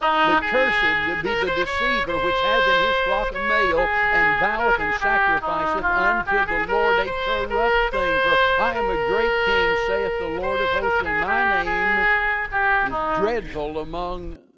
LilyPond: \new Staff \with { instrumentName = "oboe" } { \time 4/4 \tempo 4 = 144 dis'4 gis'2 ais'8 c''8 | cis''4 c''2. | cis''4 gis'2 ais'8 gis'8 | g'4 dis'4 f'4 g'8 gis'8 |
ais'4 c''4 ais'4 c''4~ | c''4 ais'2.~ | ais'4 c''4 ais'8 gis'8 g'4 | gis'2 g'4 dis'4 | }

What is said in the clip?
But cursed be the deceiver which hath in his flock a male, and voweth and sacrificeth unto the Lord a corrupt thing. For I am a great king, saith the Lord of hosts, and my name is dreadful among